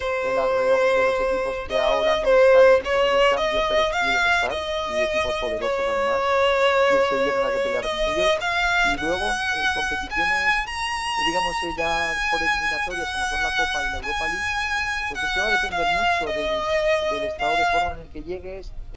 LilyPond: \new Staff \with { instrumentName = "violin" } { \time 4/4 \tempo 4 = 107 c''2. dis''4 | c''4 cis''4 dis''4 f''4 | dis''2 cis''2~ | cis''2 dis''4 f''4 |
fis''2 gis''4 ais''4~ | ais''4 gis''2 fis''4~ | fis''4 gis''2 fis''4 | f''4 dis''2 f''4 | }